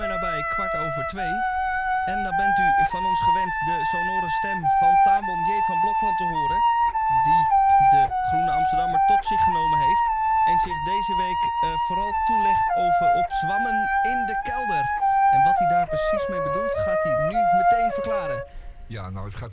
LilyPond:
\new Staff \with { instrumentName = "flute" } { \time 4/4 \tempo 4 = 104 e''2 fis''2 | g''4 ais''4 a''2 | g''4 a''2 ais''4 | a''4 g''4 fis''4. g''8 |
a''8 ais''4 a''4 ais''4.~ | ais''4 a''4 f''4 g''4~ | g''4 gis''4 g''4 f''8 dis''8 | cis''4 dis''4 f''4 cis''4 | }